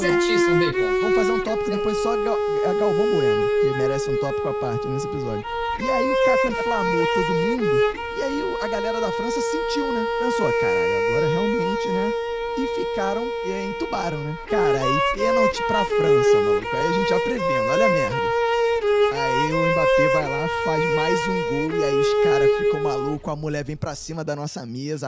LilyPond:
\new Staff \with { instrumentName = "violin" } { \time 4/4 \tempo 4 = 83 f'4 fis'4 gis'2~ | gis'2.~ gis'8 ais'8 | c''4 ais'4. gis'8 ais'4~ | ais'1~ |
ais'1 | gis'8 cis''8 c''8 ais'8 gis'4 ais'4 | c''4 ais'4 gis'8 ais'8 c''4 | ais'2 gis'2 | }